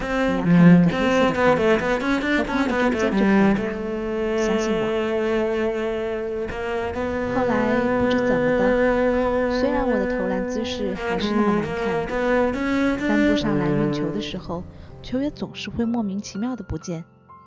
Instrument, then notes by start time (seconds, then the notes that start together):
cello
0.00 C4
0.44 F3
0.91 C4
1.35 B3
1.57 A3
1.80 B3
2.00 C#4
2.21 D4
2.47 C#4
2.69 B3
2.92 A3
3.11 G3
3.57 A3
6.50 A#3
6.94 B3
10.95 A#3
11.20 G#3
11.63 A#3
12.09 B3
12.54 C#4
12.99 D4
13.40 D3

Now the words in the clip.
你要看那个黑色的框，投框的中间就可以了，相信我。”后来不知怎么的。虽然我的投篮姿势还是那么难看，三步上篮运球的时候，球也总是会莫名其妙的不见，